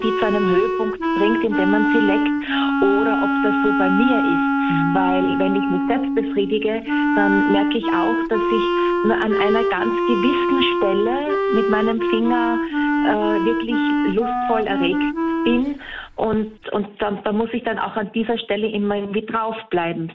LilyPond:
\new Staff \with { instrumentName = "clarinet" } { \time 4/4 \tempo 4 = 123 fis'2 e'4 d'4~ | d'4 cis'2.~ | cis'1~ | cis'2 d'2 |
e'4 f'2 g'4 | f'2. g'4~ | g'8 f'8 e'4 d'4 e'4 | d'4 b4 cis'8 d'8 e'4 | }